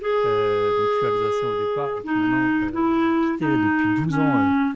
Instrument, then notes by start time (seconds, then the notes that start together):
clarinet
0.00 G#4
2.03 D#4
2.72 E4
3.38 D#4
4.08 C#4